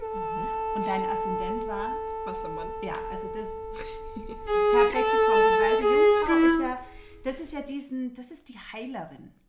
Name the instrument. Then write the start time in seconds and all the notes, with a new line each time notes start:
violin
0.00 A4
4.46 G#4
4.94 A4
5.81 G#4
6.27 E4